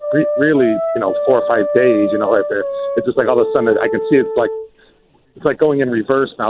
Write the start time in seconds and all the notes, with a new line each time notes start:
0.00 D5
0.54 E5
1.04 D5
2.57 C#5
3.15 A4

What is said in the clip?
really, you know, four or five days. You know, it's just like all of a sudden I can see it's like, it's like going in reverse now.